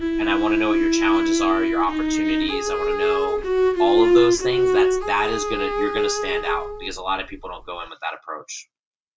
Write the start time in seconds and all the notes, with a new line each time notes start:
0.00 E4
1.88 D#4
2.48 G#4
3.44 F#4
3.75 F4
4.40 F#4
5.01 G#4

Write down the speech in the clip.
and I want to know what your challenges are, your opportunities. I want to know all of those things. That's that is gonna you're gonna stand out because a lot of people don't go in with that approach.